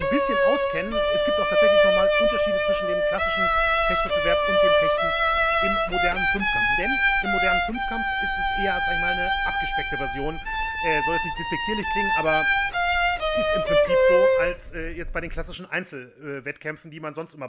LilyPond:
\new Staff \with { instrumentName = "violin" } { \time 4/4 \tempo 4 = 132 cis''2 d''2~ | d''2. e''4~ | e''4 d''2 e''4~ | e''4 f''8 g''8 gis''4 g''4 |
f''4 g''2.~ | g''2. a''4~ | a''4 ais''4 a''4 g''4 | f''4 dis''4 d''8 c''4. | }